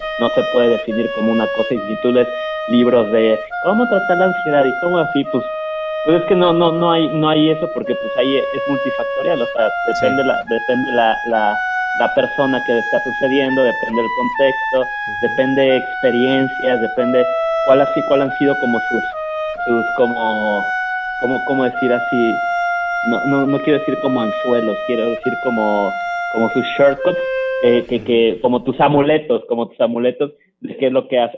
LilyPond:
\new Staff \with { instrumentName = "clarinet" } { \time 4/4 \tempo 4 = 69 dis''4 cis''4 dis''2 | f''2 dis''2~ | dis''4 cis''2 f''4 | gis''4 fis''4 gis''4. a''8 |
b''8 a''8 gis''4 fis''4. e''8~ | e''4 fis''4 dis''8 f''8 fis''4~ | fis''4 f''2 dis''4~ | dis''4 f''2 c''4 | }